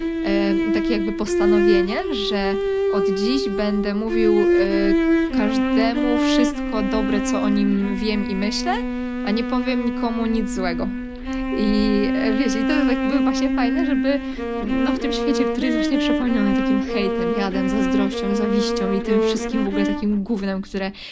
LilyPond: \new Staff \with { instrumentName = "viola" } { \time 4/4 \tempo 4 = 96 e'2 f'4 g'4~ | g'2~ g'8 f'4 e'8~ | e'8 c'4 d'4 c'4.~ | c'8 b2.~ b8~ |
b2 c'2~ | c'2. ais8 c'8 | ais4 dis'8 d'8 c'4 ais4 | c'4 ais4. a8 ais16 c'16 d'8 | }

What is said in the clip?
e, takie jakby postanowienie, że od dziś będę mówił każdemu wszystko dobre, co o nim wiem i myślę, a nie powiem nikomu nic złego. I e, wiecie, i to jest jakby właśnie fajne, żeby no, w tym świecie, który jest właśnie przepełniony takim hejtem, jadem, zazdrością, zawiścią i tym wszystkim w ogóle takim głównym, które